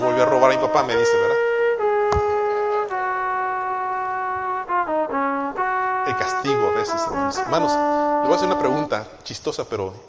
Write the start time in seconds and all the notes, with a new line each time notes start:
0.00 D#4
0.90 A#4
1.78 G#4
2.89 F#4
4.67 F4
4.87 D#4
5.11 C#4
5.56 F#4
6.45 G#4
6.87 E4
7.12 C#4
7.35 F#4
7.46 E4
7.57 D4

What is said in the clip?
volvió a robar a mi papá, me dice, ¿verdad? El castigo a veces, hermanos. Hermanos, le voy a hacer una pregunta chistosa pero